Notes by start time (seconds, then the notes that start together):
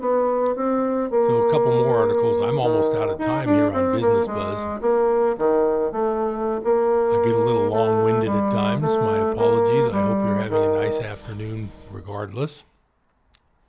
0.00 B3
0.55 C4
1.10 A#3
2.61 D#3
3.18 D#4
3.44 D4
3.72 C4
4.00 A#3
4.25 G#3
4.81 A#3
5.38 D#3
5.91 A3
6.64 A#3
7.71 A3
8.25 G3
8.80 A3
9.37 A#3
9.91 G3
10.49 D#3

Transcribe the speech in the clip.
So, a couple more articles. I'm almost out of time here on Business Buzz. I get a little long winded at times. My apologies. I hope you're having a nice afternoon regardless.